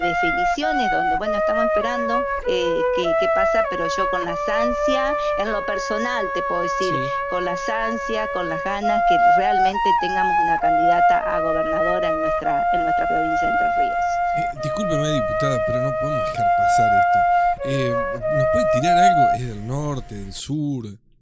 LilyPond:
\new Staff \with { instrumentName = "flute" } { \time 4/4 \tempo 4 = 99 f''4 fis''4 dis''4 cis''4 | b'4 e''4 cis''4 d''4~ | d''4 cis''2.~ | cis''2~ cis''8 f''4 fis''8 |
ais''8 gis''4 f''4 dis''4.~ | dis''8 f''2.~ f''8 | dis''2. f''4~ | f''4 cis''4 dis''4 f''4 | }